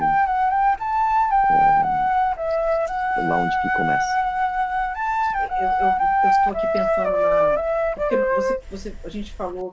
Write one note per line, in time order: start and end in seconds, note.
0.00 0.26 G5
0.26 0.50 F#5
0.50 0.76 G5
0.79 1.30 A5
1.30 1.82 G5
1.82 2.35 F#5
2.36 2.87 E5
2.87 4.94 F#5
4.94 5.33 A5
5.33 5.46 G5
5.49 5.98 F#5
5.98 6.51 G5
6.53 7.04 E5
7.04 7.56 D5
7.56 7.95 E5
7.97 8.09 D5
8.09 8.62 C5